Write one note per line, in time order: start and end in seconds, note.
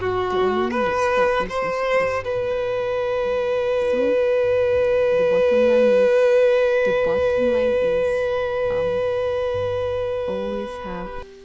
0.00 0.71 F#4
0.71 1.46 B4
1.49 2.24 C5
2.24 11.23 B4